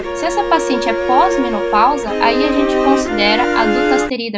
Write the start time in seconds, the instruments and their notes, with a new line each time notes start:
0.00 cello A#3, viola F4, violin A#4 C#5
2.04 cello C4, viola D#4, violin G#4 D#5
2.56 violin G4
3.05 cello D4, violin F4 F5, viola A#4
3.57 viola G#4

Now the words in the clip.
se essa paciente é pós-menopausa, aí a gente considera a dutasterida,